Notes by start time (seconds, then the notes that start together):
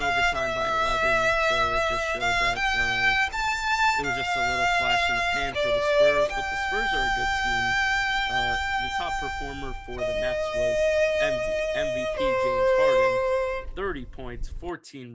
0.00 F5
0.34 E5
2.20 F5
2.55 G5
3.32 A5
4.03 F5
5.54 D5
6.29 G5
9.97 D#5
12.16 C5